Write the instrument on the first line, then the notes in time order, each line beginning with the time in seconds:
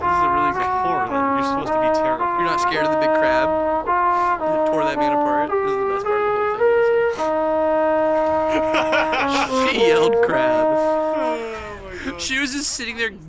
trombone
0.00 F4
0.54 F#4
1.09 C#4
1.65 D#4
2.19 F4
2.75 D#4
3.86 F4
4.39 D#4
4.94 D4
5.48 G4
6.04 G#4
6.58 A#4
7.17 D#4
9.19 C#4
9.47 C4
9.76 A#3
10.30 D#4